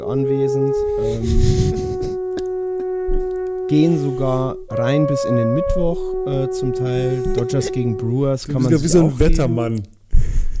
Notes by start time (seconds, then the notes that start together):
0.00 G#4
1.19 F#4
4.68 C#5
5.88 F#4